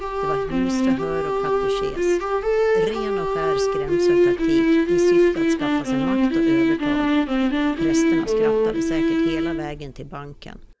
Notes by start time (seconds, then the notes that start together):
0.00 G4
0.50 C4
0.97 G4
1.96 F4
2.20 G4
2.42 A4
2.94 G4
3.88 F4
4.39 E4
4.86 F4
5.35 E4
5.59 D4
5.84 C4
6.30 E4
6.79 D4
7.27 C4
7.51 D4
7.77 E4
8.25 A3
8.73 E4